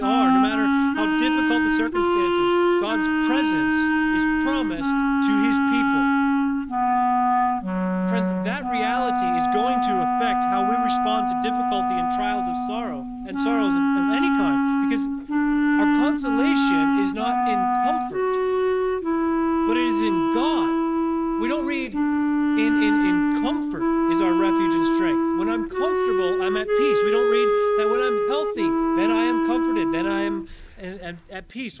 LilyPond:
\new Staff \with { instrumentName = "clarinet" } { \time 4/4 \tempo 4 = 63 c'8 cis'8 dis'4 f'4 dis'4~ | dis'4 cis'2 b4 | fis4 b2.~ | b2 cis'2 |
d'4 cis'4 b4 fis'4 | e'2. d'4~ | d'4 e'2 fis'4 | gis'2 e'2 | }